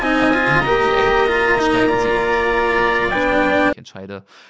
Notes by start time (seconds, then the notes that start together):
0.00 C4 D#4 D#5 G#5
0.34 F4
0.60 A#3 G4 A#5
1.27 F4
1.58 D#4
1.87 F4 D5
3.10 B3 D4 G5